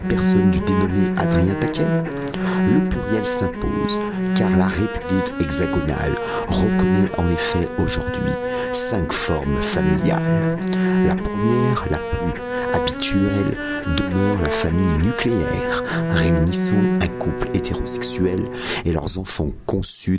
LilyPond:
\new Staff \with { instrumentName = "cello" } { \time 4/4 \tempo 4 = 102 fis4 gis8 fis8 e8 dis8 e8 cis8 | fis4 b4 gis4 fis4 | ais8 b8 cis'4 ais4 fis4 | ais4 b2~ b8 ais8 |
gis8 fis8 e4 fis4 gis4 | ais4 b4 cis'4 d'8 cis'8 | b8 a8 gis8 ais8 b4 e4 | fis4 b,2. | }